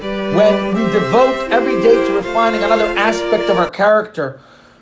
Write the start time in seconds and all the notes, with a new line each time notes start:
0.00 G3 G4 B4 D5
0.71 C4 C5 E5
1.46 E4 G4 C5
1.89 A#3
2.21 A3 F4 C5 F5
2.96 A#3 A#4 D5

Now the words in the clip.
when we devote every day to refining another aspect of our character